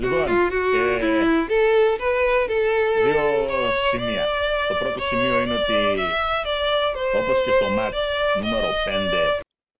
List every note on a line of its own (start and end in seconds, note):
0.02 0.27 F#4
0.27 0.50 F4
0.50 0.99 F#4
1.01 1.49 E4
1.49 1.98 A4
1.98 2.48 B4
2.48 3.47 A4
3.48 3.98 C#5
3.98 4.97 D5
4.98 5.46 C#5
5.46 5.95 D5
5.97 6.44 E5
6.44 6.94 D5
6.94 7.92 C5
7.92 8.42 D5
8.42 8.90 D#5
8.90 9.40 D5